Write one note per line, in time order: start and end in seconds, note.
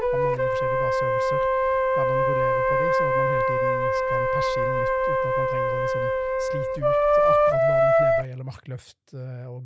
0.00 0.36 B4
0.37 6.80 C5
6.81 7.50 D5
7.50 8.22 E5